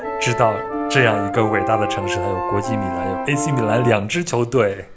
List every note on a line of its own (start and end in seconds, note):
0.00 0.68 C#4
0.00 1.30 A4
0.00 0.66 E5
0.00 0.68 A5
0.67 1.35 D4
0.67 1.32 D5
0.67 1.35 F5
1.32 2.00 E4
1.32 1.98 G4
1.32 3.29 C5
1.32 2.00 G5
2.00 2.62 F4
2.00 2.65 F4
2.00 2.62 A5
2.62 3.27 C4
2.62 3.28 E4
2.62 3.27 G5
3.27 3.93 D4
3.27 3.93 F4
3.27 3.93 A4
3.27 3.93 F5